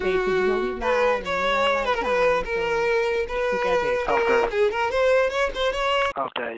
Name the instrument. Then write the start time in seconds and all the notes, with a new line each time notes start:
violin
0.00 F#4
0.80 B4
1.25 C#5
1.84 B4
1.94 A#4
2.02 B4
2.44 A#4
3.27 B4
4.07 A#4
4.50 G#4
4.71 A#4
4.90 C5
5.30 C#5
5.54 C5
5.72 C#5